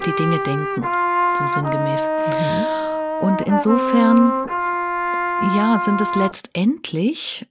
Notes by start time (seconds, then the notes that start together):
0.00 G4
0.83 F4
1.63 D#4
3.47 D4
3.66 C4
4.48 F4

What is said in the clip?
die Dinge denken. So sinngemäß. Mhm. Und insofern ja, sind es letztendlich